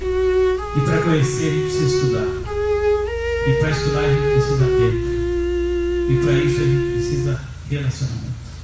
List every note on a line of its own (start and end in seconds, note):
0.01 0.58 F#4
0.58 1.19 G#4
1.19 2.42 F#4
2.46 3.07 G#4
3.07 3.68 A#4
3.70 4.59 G#4
4.59 4.90 F#4
4.90 7.35 F4